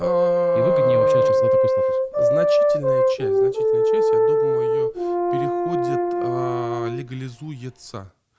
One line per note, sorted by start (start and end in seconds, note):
0.00 2.12 C5
2.13 2.82 D5
2.82 3.17 C5
3.18 3.54 G4
3.54 4.95 A4
4.95 7.07 F4